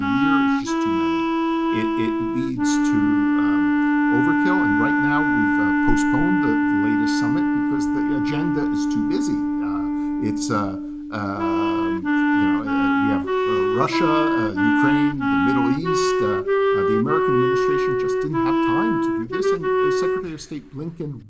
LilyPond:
\new Staff \with { instrumentName = "clarinet" } { \time 4/4 \tempo 4 = 95 cis'4 e'2. | d'1~ | d'1~ | d'1~ |
d'2 e'4 d'4 | cis'4 fis'4 e'4 d'4 | cis'4 fis'4 g'4 fis'4~ | fis'4 e'4. fis'16 g'16 fis'4 | }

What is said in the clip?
year is just too many. It, it leads to um, overkill. And right now, we've uh, postponed the, the, latest summit because the agenda is too busy. Uh, it's uh, um, you know, uh, we have uh, Russia, uh, Ukraine, the Middle East. the American administration just didn't have time to do this, and Secretary of State Blinken